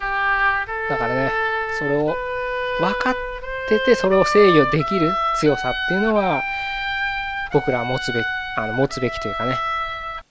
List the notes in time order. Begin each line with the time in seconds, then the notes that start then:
0.00 G4
0.67 A4
2.06 B4
3.42 C5
4.09 D5
4.78 E5
5.45 F#5
6.15 G5
7.50 F#5
8.89 E5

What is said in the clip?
だからねそれを分かっててそれを制御できる強さっていうのは僕らは持つべきあの持つべきというかね